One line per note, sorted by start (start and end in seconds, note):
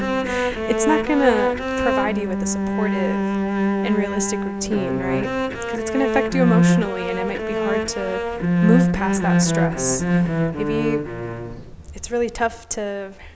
0.00 0.26 C4
0.26 0.52 B3
0.55 1.04 A3
1.04 1.57 B3
1.58 2.07 C4
2.07 4.70 G3
4.74 5.24 C3
5.24 5.50 C4
5.53 5.78 A#3
5.78 6.31 A3
6.31 6.81 F3
6.81 7.34 A#3
7.37 7.86 A3
7.86 8.39 A#3
8.41 8.94 F3
8.96 9.20 G3
9.20 9.46 F3
9.46 9.72 E3
9.73 9.99 C3
9.99 10.26 F3
10.27 10.53 E3
10.53 11.05 D3
11.05 11.57 A#2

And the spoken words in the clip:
it's not going to provide you with a supportive and realistic routine, right? Because it's going to affect you emotionally and it might be hard to move past that stress. Maybe it's really tough to